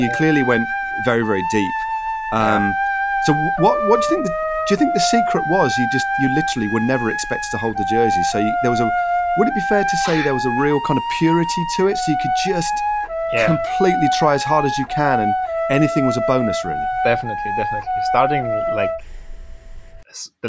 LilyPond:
\new Staff \with { instrumentName = "flute" } { \time 4/4 \tempo 4 = 101 g''2 a''2 | g''2 d''4 dis''4 | f''4 g''2 gis''4~ | gis''4 g''4 f''2 |
g''4 gis''4 ais''2 | fis''4 gis''4 e''4 fis''4 | gis''4 fis''4 e''2 | fis''4 gis''4 fis''4 e''4 | }